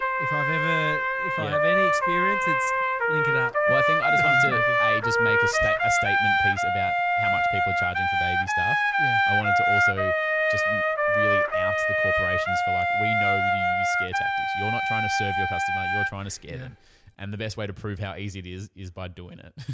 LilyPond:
\new Staff \with { instrumentName = "trumpet" } { \time 4/4 \tempo 4 = 119 c''2. d''4 | c''2 ais'4 d''4 | f''4 d''4 ais'4 dis''8 f''8 | g''4 f''2~ f''8. g''16~ |
g''8. gis''4 g''4 f''4 dis''16~ | dis''4.~ dis''16 d''4 dis''4~ dis''16~ | dis''8. f''2.~ f''16 | g''1 | }